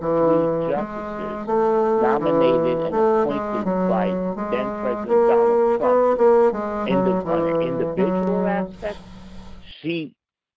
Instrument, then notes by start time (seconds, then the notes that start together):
bassoon
0.00 E3
0.76 G#3
1.46 A3
2.19 E3
2.90 A3
3.28 G#3
3.64 F#3
4.35 G#3
5.07 A#3
5.80 B3
6.17 A#3
6.52 G#3
6.88 F#3
7.24 E3
7.96 F#3